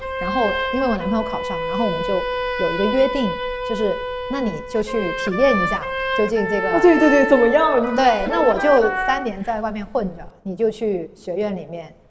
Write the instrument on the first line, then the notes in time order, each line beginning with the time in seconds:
oboe
0.00 C5
0.99 B4
4.86 C5
5.30 D5
5.81 C5
6.34 A4
7.82 B4
8.29 A4
8.56 G4
8.80 F#4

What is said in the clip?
然后因为我男朋友考上，然后我们就有一个约定，就是那你就去体验一下究竟这个对对对怎么样？对，那我就三年在外面混着，你就去学院里面，